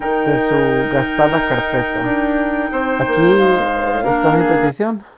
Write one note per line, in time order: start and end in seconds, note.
0.00 1.35 D#3
0.00 4.03 D#4
0.00 2.70 A#4
0.00 3.36 G5
1.35 2.02 D#4
2.02 2.70 D4
2.71 3.05 C4
2.71 4.04 C5
3.07 3.38 A#3
3.37 4.03 G#3
3.37 4.72 F5
4.03 4.70 A#3
4.03 4.70 D4
4.03 4.37 A#4
4.38 4.72 G#4